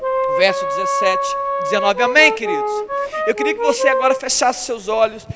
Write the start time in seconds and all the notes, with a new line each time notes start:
0.00 C5
0.44 C#5
1.93 B4
2.15 A4
2.40 G#4
2.85 C#5
3.11 D#5
3.32 G#4
3.55 A#4
3.77 C5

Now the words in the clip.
verso 17, 19. Amém, queridos? Eu queria que você agora fechasse seus olhos.